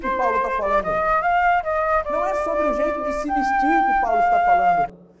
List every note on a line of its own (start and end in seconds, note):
0.02 0.61 C5
0.61 0.81 D5
0.83 1.22 D#5
1.22 1.62 F5
1.63 2.03 D#5
2.04 3.25 D5
3.27 4.05 G5
4.05 4.86 F5